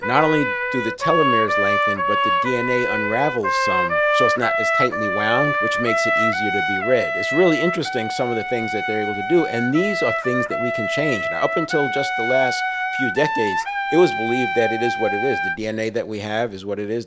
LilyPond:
\new Staff \with { instrumentName = "trumpet" } { \time 4/4 \tempo 4 = 123 b'2 cis''4 d''4 | cis''4 b'2 c''4 | d''4 e''4 d''2 | e''4 fis''4 e''2 |
fis''1 | e''4 d''8 e''2~ e''8 | fis''2. a''4 | g''1 | }